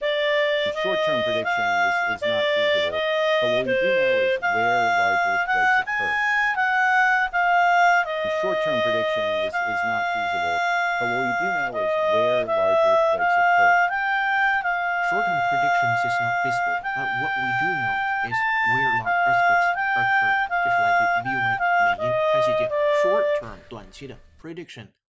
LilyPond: \new Staff \with { instrumentName = "clarinet" } { \time 4/4 \tempo 4 = 82 d''4 dis''4 f''4 d''4 | dis''4 c''4 f''4. fis''8 | gis''4 fis''4 f''4 dis''4~ | dis''4 f''2. |
dis''4 e''4 f''4 g''4 | f''2. g''4~ | g''4 a''4 f''4 g''4 | f''4 g''8 f''8 dis''4 d''4 | }